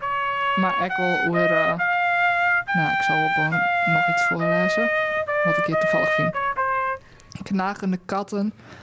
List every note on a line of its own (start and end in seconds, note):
0.00 0.88 C#5
0.88 1.32 F#5
1.33 1.76 D#5
1.78 2.66 F5
2.66 3.51 G5
3.51 4.38 F5
4.39 5.26 D#5
5.26 5.70 D5
5.71 6.33 D#5
6.33 6.55 C#5
6.56 7.00 C5